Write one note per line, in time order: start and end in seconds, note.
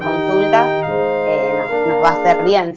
0.00 0.85 D#3
0.00 1.70 D#4
0.00 0.87 G4
0.00 0.82 G5
0.82 1.69 G#3
0.82 1.68 C5
0.82 2.51 F5
1.68 2.52 A#3
1.68 2.52 D4
1.68 2.11 A#4
2.11 2.52 G#4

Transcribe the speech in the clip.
consultas eh, nos, nos, va a hacer bien,